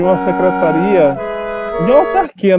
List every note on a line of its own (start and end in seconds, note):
0.00 1.14 F#3
0.00 1.13 C#4
0.00 1.14 A#4
0.00 1.13 F#5
1.13 1.70 G#3
1.13 2.25 G#4
1.13 1.72 B4
1.13 2.25 E5
1.70 2.25 A#3
1.70 2.25 C#5